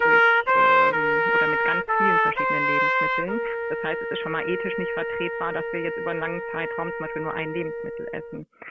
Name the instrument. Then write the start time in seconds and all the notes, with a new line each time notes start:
trumpet
0.00 A#4
0.46 C5
0.92 A#4
1.88 A4
2.36 C5
3.27 A#4